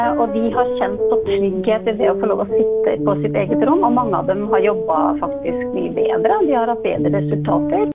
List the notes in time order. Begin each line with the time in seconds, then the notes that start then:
0.02 D4
0.25 C#4
0.54 B3
0.97 A3
1.26 G3
1.49 F#3
1.98 G3
2.49 A3
2.96 D3
3.48 D4
3.97 C#4
4.47 A3
4.94 D4
5.23 C#4
5.46 B3
5.94 A3
6.95 D3
7.46 D4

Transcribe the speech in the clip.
og de har kjent på trygghet i det å få lov å sitte på sitt eget rom. Og mange av dem har jobba faktisk mye bedre. De har hatt bedre resultater.